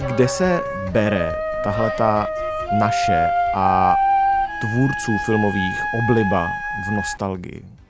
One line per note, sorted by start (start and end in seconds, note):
0.00 0.90 C#5
0.92 2.66 D#5
2.66 3.55 F5
3.59 4.47 G5
4.47 7.15 G#5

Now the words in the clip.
kde se bere tahle ta naše a tvůrců filmových obliba v nostalgii,